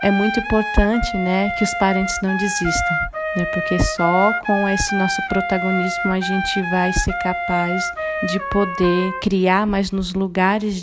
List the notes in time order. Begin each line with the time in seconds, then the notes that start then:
0.00 G5
0.44 G#5
0.92 F5
2.26 G#5
2.64 F5
3.13 D#5
3.97 F5
4.44 G#5
4.87 G5
5.29 F5
6.20 G5
6.62 G#5
7.08 F5
7.96 D#5
8.38 C#5
8.82 C5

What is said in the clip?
é muito importante, né, que os parentes não desistam né? Porque só com esse nosso protagonismo a gente vai ser capaz de poder criar mais nos lugares